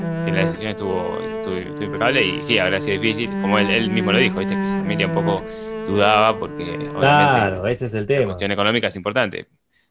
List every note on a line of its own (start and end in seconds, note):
0.00 0.54 E3
0.56 1.62 A3
1.62 3.23 D3
3.23 3.76 G3
3.78 4.31 F#3
4.31 4.84 G3
4.84 5.37 E3
5.39 6.44 A3
6.44 7.51 D3